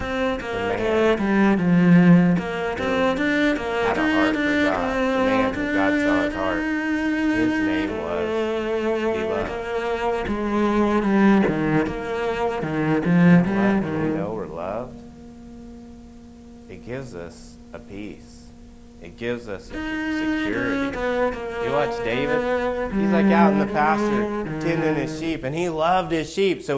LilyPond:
\new Staff \with { instrumentName = "cello" } { \time 4/4 \tempo 4 = 76 c'8 ais8 a8 g8 f4 ais8 c'8 | d'8 ais8 dis'8 d'8 c'4 d'4 | dis'2 a2 | ais4 gis4 g8 dis8 ais4 |
dis8 f8 g8 dis8 ais2~ | ais1~ | ais4 dis'4 cis'8 b8 ais4 | b4 g4 gis4 dis4 | }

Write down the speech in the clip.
the man who had a heart for God, the man who God saw his heart, his name was Beloved. You know what? When we know we're loved, it gives us a peace. It gives us a security. You watch David, he's like out in the pasture tending his sheep, and he loved his sheep, so